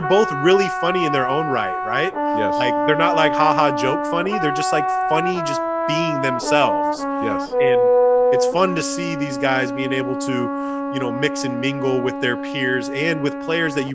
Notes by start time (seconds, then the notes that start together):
0.01 F#4
2.13 D4
4.31 F#4
5.35 E4
6.43 D4
6.97 C#4
7.49 B3
8.57 C#4